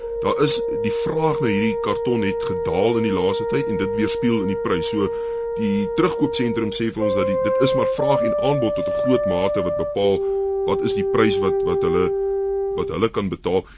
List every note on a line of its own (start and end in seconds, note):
0.00 6.98 A#4
6.98 7.98 C5
7.98 9.98 D5
10.00 12.99 G4